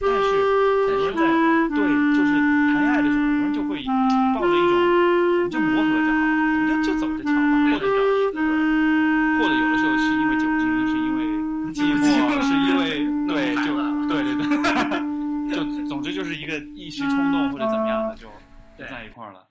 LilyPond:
\new Staff \with { instrumentName = "clarinet" } { \time 4/4 \tempo 4 = 106 g'2 e'4 d'4~ | d'2~ d'8. c'4 f'16~ | f'4.~ f'16 dis'2~ dis'16~ | dis'8. d'4 g'4 dis'4~ dis'16~ |
dis'1~ | dis'8. d'4 cis'4 d'4~ d'16~ | d'1~ | d'2 cis'4 a4 | }